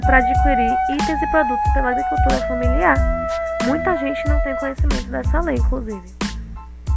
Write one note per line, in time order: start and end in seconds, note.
0.00 0.95 F#5
0.97 1.89 G#5
1.89 2.36 F#5
2.37 4.75 E5